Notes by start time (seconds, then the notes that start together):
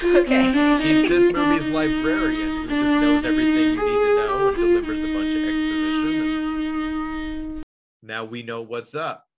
0.02 F4
0.26 C4
0.53 D4
0.79 D#4
1.07 F4
1.34 D4
1.59 D#4
2.69 D4
3.22 D#4
3.76 G#4
4.28 G4
4.56 F4
4.82 D#4